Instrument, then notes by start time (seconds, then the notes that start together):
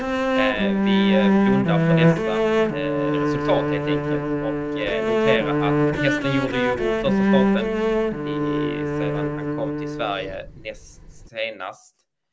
cello
0.00 C4
0.58 G3
1.64 E3
2.16 A3
2.70 D3
4.89 A3
5.40 D3
5.96 D4
6.21 C#4
6.51 B3
6.78 A3
7.06 G3
7.58 A3
8.11 D3